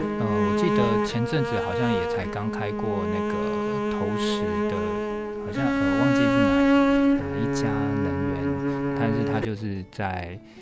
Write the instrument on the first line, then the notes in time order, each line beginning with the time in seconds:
cello
0.00 G#3
1.09 A#3
2.22 G#3
5.54 C#4
7.19 C#3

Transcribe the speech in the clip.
呃，我记得前阵子好像也才刚开过那个投石的，好像呃忘记是哪哪一家能源，但是他就是在